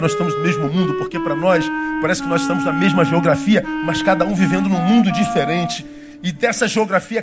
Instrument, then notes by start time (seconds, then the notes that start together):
clarinet
0.00 G#4
0.73 F#4
1.10 E4
1.46 D#4
2.15 C#4
3.60 D#4
4.33 C#4
4.69 B3
5.06 A#3